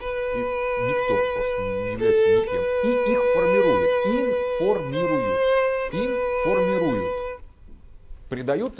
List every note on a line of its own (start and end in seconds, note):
0.00 1.97 B4
1.99 2.47 A4
2.47 4.91 B4
4.91 5.90 C5
5.91 7.39 B4